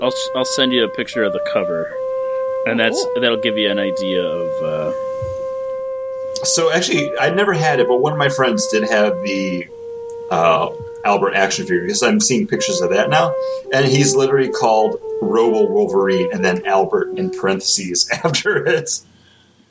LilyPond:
\new Staff \with { instrumentName = "horn" } { \time 4/4 \tempo 4 = 110 c''2 d''4. c''8~ | c''4 b'4 c''2~ | c''1~ | c''8. d''4 b'4 c''4~ c''16~ |
c''4.~ c''16 ais'2~ ais'16~ | ais'2. c''4~ | c''4 g'4. a'8 ais'8 a'8~ | a'4 b'4 a'8 g'8 fis'4 | }